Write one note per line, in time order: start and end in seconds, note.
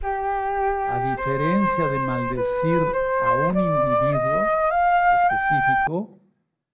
0.02 1.17 G4
1.17 2.34 C5
2.35 2.93 B4
2.93 3.52 C5
3.54 4.12 D5
4.12 4.71 D#5
4.71 5.28 F5
5.28 5.87 G5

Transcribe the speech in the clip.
a diferencia de maldecir a un individuo específico,